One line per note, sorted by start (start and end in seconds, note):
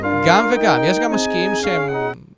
0.00 0.56 D4
0.00 0.55 F4
0.00 1.08 A#4
0.00 0.55 F5
0.55 1.62 D#4
0.55 1.09 D#4
0.55 1.09 G5
1.09 1.62 C4
1.09 2.14 G#4
1.09 1.63 G#5
1.62 2.14 C#4
1.62 1.89 C#4
1.62 1.88 F5
1.88 2.14 D#4
1.88 2.14 F#5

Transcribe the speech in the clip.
גם וגם. יש גם משקיעים שהם